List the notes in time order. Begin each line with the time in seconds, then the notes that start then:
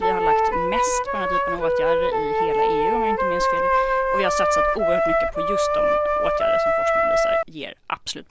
0.00 A4
0.51 B4
1.05 C#5
1.59 B4
2.11 A4
3.17 C5
4.22 D5
4.77 E5
5.34 D5
6.39 E5